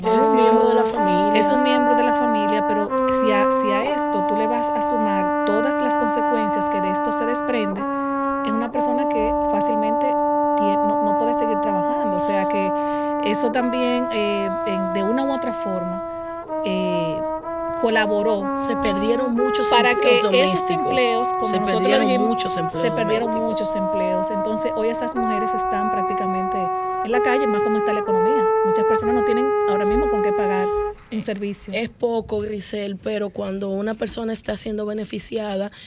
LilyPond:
\new Staff \with { instrumentName = "trombone" } { \time 4/4 \tempo 4 = 62 a4 d'2 c'4 | d'1 | cis'4 d'2.~ | d'2 e'2~ |
e'4 dis'4 e'8 dis'8 cis'4 | gis'4 fis'2~ fis'8 e'8 | dis'2 fis'2 | gis'4 a'4 gis'2 | }